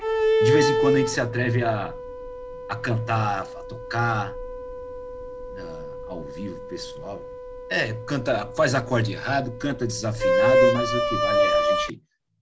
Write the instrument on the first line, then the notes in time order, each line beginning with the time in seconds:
violin
0.00 A4
1.13 B4
10.19 C5
10.75 D5